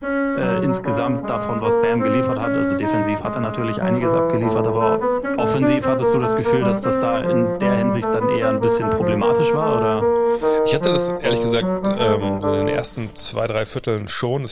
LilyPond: \new Staff \with { instrumentName = "bassoon" } { \time 4/4 \tempo 4 = 150 cis'4 fis4 cis4 gis4 | ais4 c'4 cis'4 dis'4 | gis4. fis8 e4 a,4 | a8 b8 cis'8 a8 d'8 c'8 ais8 a8 |
ais8 g8 c'4 f4 g4 | a8 b8 c'8 ais8 a8 f8 ais4 | a4 ais4 dis4 f4 | ais,4 fis8 g8 a8 g,8 d4 | }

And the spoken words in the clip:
äh, insgesamt davon, was Bam geliefert hat. Also defensiv hat er natürlich einiges abgeliefert, aber offensiv hattest du das Gefühl, dass das da in der Hinsicht dann eher ein bisschen problematisch war, oder? Ich hatte das ehrlich gesagt ähm, so in den ersten zwei, drei Vierteln schon, dass